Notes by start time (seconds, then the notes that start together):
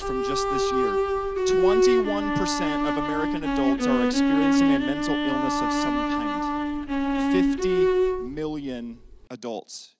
0.00 G4
1.36 F#4
2.04 D4
3.42 C#4
3.79 B3
4.13 C#4
4.79 D4
6.87 C#4
7.58 F#4